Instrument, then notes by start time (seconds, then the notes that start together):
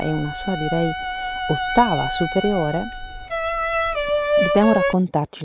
violin
0.00 F#5
3.29 E5
3.94 D5
4.61 C#5